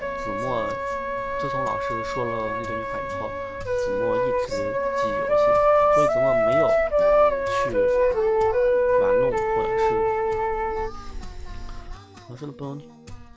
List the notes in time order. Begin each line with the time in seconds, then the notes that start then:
0.00 C#5
3.65 B4
4.49 C#5
5.29 D5
6.08 E5
6.90 D5
7.29 C#5
7.72 B4
8.14 A4
8.52 B4
9.31 A4